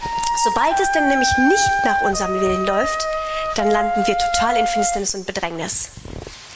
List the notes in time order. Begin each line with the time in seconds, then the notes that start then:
0.00 A#5
0.69 G5
2.12 D#5
3.56 F5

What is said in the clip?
Sobald es dann nämlich nicht nach unserem Willen läuft, dann landen wir total in Finsternis und Bedrängnis.